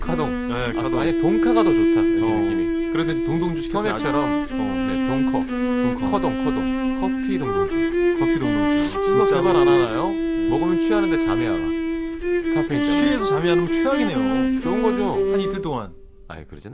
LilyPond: \new Staff \with { instrumentName = "viola" } { \time 4/4 \tempo 4 = 123 b4. e'2~ e'8~ | e'1~ | e'16 d'4 c'2 b8.~ | b16 c'2. g'8 e'16~ |
e'16 f'8 e'8 d'4 g'4 f'8.~ | f'16 e'2.~ e'8.~ | e'4 f'8 e'8 d'4 g'8 f'8 | e'8 d'8 c'4 b4 g4 | }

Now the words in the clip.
카동. 네, 아, 카동. 아니, 동카가 더 좋다. 왠지 어. 느낌이. 그런데 동동주 시켰을 때 소맥처럼, 어. 네, 동커. 동커. 커동, 커동. 커피 동동주. 커피 동동주. 진짜 개발 안 어렵네. 하나요? 네. 먹으면 취하는데 잠이 안 와. 카페인 때문에. 취해서 잠이 안 오면 최악이네요. 좋은 거죠? 한 이틀 동안. 아예 그러진